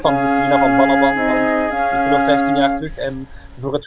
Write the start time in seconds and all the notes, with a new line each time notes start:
0.00 C#3 C#4 G#4 F5
0.59 C#4
1.13 C4 D#4 D#5
1.70 C#4 F5